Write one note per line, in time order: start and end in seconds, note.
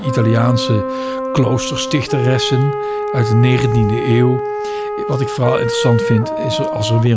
0.00 2.07 C4
2.07 5.41 G#4
5.42 6.22 A#4
6.22 7.05 D#4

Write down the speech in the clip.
Italiaanse kloosterstichteressen uit de 19e eeuw. Wat ik vooral interessant vind, is als er weer